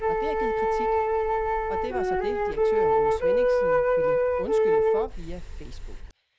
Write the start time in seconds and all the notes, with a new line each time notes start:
0.00 A4
1.89 F#4
2.20 G#4
2.55 A4
3.20 B4
4.46 A4